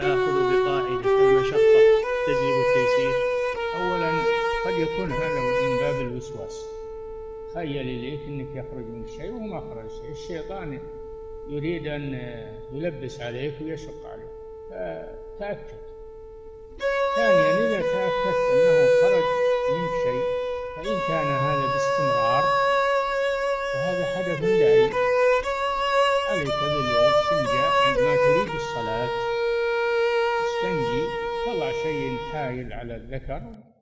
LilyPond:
\new Staff \with { instrumentName = "violin" } { \time 4/4 \tempo 4 = 59 fis'4 g'8 a'8 b'4. ais'8~ | ais'4 b'4 a'2~ | a'1~ | a'1~ |
a'8 cis''4 b'2~ b'8~ | b'8 cis''2.~ cis''8 | a'8 b'8 cis''4 d''4 cis''8 b'8 | ais'1 | }